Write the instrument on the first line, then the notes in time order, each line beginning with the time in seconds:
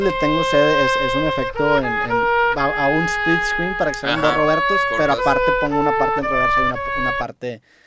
oboe
0.00 C5
1.54 A#4
1.82 G#4
2.08 A#4
2.56 G#4
4.14 C#5
5.17 B4
5.70 A4
6.22 D5
6.74 C#5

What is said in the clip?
le tengo sed, es, es un efecto en, en a, a un split screen para que se vean dos Robertos, pero aparte pongo una parte en reversa y una, una parte